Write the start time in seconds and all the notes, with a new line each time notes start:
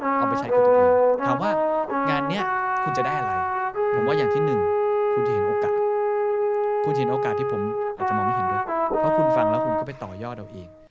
0.00 C#4
0.48 B3
1.18 C#4
1.41 D#4
1.90 C#4
2.37 F#4
3.74 G#4
7.99 F#4
8.67 E4
8.93 D#4